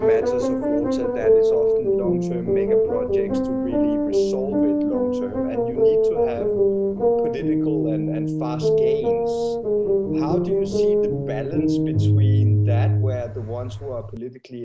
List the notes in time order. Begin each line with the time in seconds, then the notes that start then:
0.00 A3
0.22 B3
0.41 C4
0.61 D4
0.83 C4
1.01 B3
1.22 A3
1.84 G3
2.03 F3
2.46 G3
2.66 A3
2.88 B3
3.07 G3
3.29 C4
3.72 D4
4.11 G3
4.51 D4
4.92 B3
5.33 C4
5.53 A#3
5.76 A3
6.15 A#3
6.38 G#3
6.55 G3
6.99 A#3
7.38 D#3
8.61 A3
9.03 A#3
9.63 G#3
9.85 G3
10.06 D#3
10.29 F3
10.47 G3
10.72 G#3
11.09 C#3
11.53 D#3
11.94 G#2